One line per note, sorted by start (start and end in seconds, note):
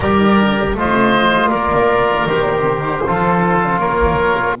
0.00 0.74 G3
0.00 0.77 G4
0.00 0.75 A#4
0.00 0.72 D5
0.74 1.50 A3
0.74 2.28 F4
0.74 1.50 C5
0.74 1.51 D#5
1.50 2.25 A#3
1.50 3.02 A#4
1.50 2.26 D5
2.25 3.01 D#3
2.25 3.04 G4
2.25 3.78 C5
3.06 3.78 F3
3.06 4.55 F4
3.06 3.80 A4
3.78 4.53 A#3
3.78 4.55 A#4
3.78 4.55 C#5